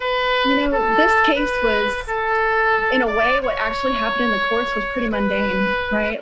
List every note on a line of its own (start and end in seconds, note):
0.00 0.68 B4
0.72 1.35 A4
1.35 2.03 B4
2.07 3.07 A4
3.07 3.41 D5
3.42 5.11 C#5
5.11 6.13 B4